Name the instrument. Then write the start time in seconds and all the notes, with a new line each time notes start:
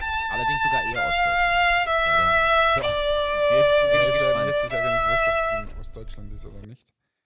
violin
0.00 A5
0.94 F5
1.86 E5
2.82 D5
4.70 E5